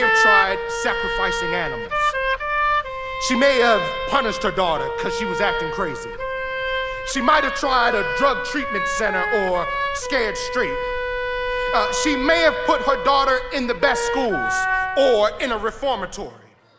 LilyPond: \new Staff \with { instrumentName = "oboe" } { \time 4/4 \tempo 4 = 126 a'4 ais'2. | d''8 c''8 d''4 c''2~ | c''2 ais'2~ | ais'4 c''2 cis''4 |
b'2 cis''4 gis'4 | cis''4 b'2.~ | b'1~ | b'4 ais'4 fis'2 | }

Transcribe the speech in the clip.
have tried sacrificing animals. She may have punished her daughter because she was acting crazy. She might have tried a drug treatment center or scared straight. Uh, she may have put her daughter in the best schools or in a reformatory.